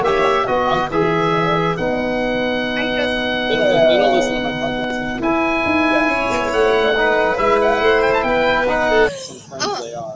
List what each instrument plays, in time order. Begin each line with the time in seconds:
0.00 tuba A#3, trombone G4, violin C#5, oboe E5
0.46 tuba B3, trombone F#4, violin B4, oboe D#5
0.90 tuba E3, trombone G#4, oboe E5
1.76 tuba B3, trombone D#4, oboe F#5
5.20 tuba E4, trombone E4, oboe G#5
5.65 tuba D#4
6.07 tuba C#4, violin C#5
6.30 tuba B3
6.51 tuba A3, oboe F#5
6.97 trombone D#4, violin B4
7.37 tuba G#3, trombone E4, oboe E5
7.61 oboe F#5
7.79 tuba A3, violin C5
8.01 oboe G5
8.13 oboe A5
8.22 tuba B3, violin B4, oboe G5
8.68 trombone D#4, oboe F#5
8.89 violin A4